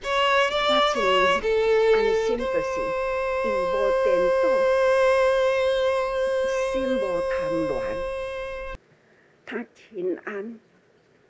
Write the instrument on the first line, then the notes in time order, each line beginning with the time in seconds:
violin
0.03 C#5
0.50 D5
0.93 C#5
1.42 A4
2.38 C5